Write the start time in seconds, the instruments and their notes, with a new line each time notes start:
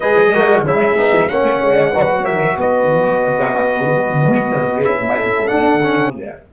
0.00 tuba G#3, trombone G#4, horn B4, trumpet D#5
0.32 trombone F#4, horn A#4
0.63 tuba C#4, trombone E4, horn G#4, trumpet E5
0.97 tuba B3, trombone D#4
1.28 tuba A#3, trombone C#4, horn C#5, trumpet F#5
1.61 tuba G#3
1.90 tuba F#3, trombone F#4, horn B4
2.24 horn A#4, trumpet E5
2.56 tuba B3, horn B4, trumpet D#5
4.84 tuba C#4, trombone E4, trumpet E5
5.15 horn A4
5.47 trombone D4, tuba D4, trumpet F#5
5.82 trombone C#4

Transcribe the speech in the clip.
A primeira razão é que Shakespeare é, obviamente, um dramaturgo muitas vezes mais importante do que mulher,